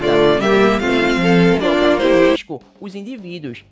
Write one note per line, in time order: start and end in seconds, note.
0.00 0.39 D3
0.00 0.41 A3
0.00 0.40 F4
0.00 0.40 D5
0.39 0.79 G3
0.39 0.80 A#3
0.39 0.80 G4
0.39 0.79 E5
0.79 1.16 A3
0.79 1.59 C4
0.79 1.21 F4
0.79 1.59 F5
1.16 1.56 F3
1.16 1.62 A4
1.58 2.36 A#3
1.58 1.99 D4
1.58 2.01 F4
1.58 1.97 D5
1.97 2.36 E4
1.97 2.36 G4
1.97 2.36 C5